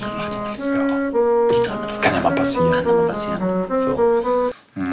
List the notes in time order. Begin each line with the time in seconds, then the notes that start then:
0.00 G#3
0.57 C#4
1.12 A#3
1.67 G#3
2.24 C#4
2.53 B3
2.84 A#3
3.10 G#3
3.39 F#3
3.68 C4
3.95 A#3
4.22 B3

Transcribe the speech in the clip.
Ne? Macht ja nichts. Ja, mit kann ja mal passieren. Kann ja mal passieren. So. Mhm.